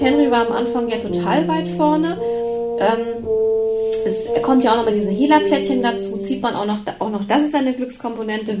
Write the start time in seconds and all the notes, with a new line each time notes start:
0.00 A#3
1.09 F3
2.15 A#3
3.23 A3
4.26 A#3
4.84 G#3
5.36 G3